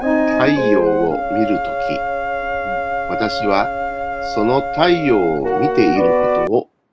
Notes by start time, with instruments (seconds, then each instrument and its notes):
0.00 tuba C4, saxophone D#4, horn D#5, flute G#5
0.55 tuba G#3, saxophone G#4, horn C5
0.84 flute F#5
1.09 tuba C#4, horn C#5, flute F5
5.40 tuba A#3, saxophone F#4, flute F#5
5.95 tuba B3, horn B4, flute D5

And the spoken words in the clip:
太陽を見るとき、うん私はその太陽を見ていることを